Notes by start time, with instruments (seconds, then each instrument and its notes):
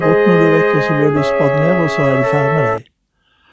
0.00 tuba G#3, trombone G#4, horn C5, trumpet D#5
1.13 tuba C#4, horn C#5, trumpet E5
2.22 trombone A4